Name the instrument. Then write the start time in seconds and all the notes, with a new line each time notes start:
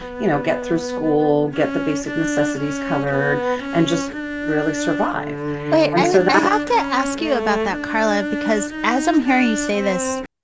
cello
0.00 B3
1.52 C#4
2.06 D4
2.56 C#4
3.10 B3
3.59 C#4
4.12 D4
5.13 D3
6.16 D4
6.70 C#4
7.18 A3
7.69 D4
8.70 D#4
9.25 D4
9.72 C4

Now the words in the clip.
you know get through school get the basic necessities covered and just really survive. Wait I, so that- I have to ask you about that carla because as i'm hearing you say this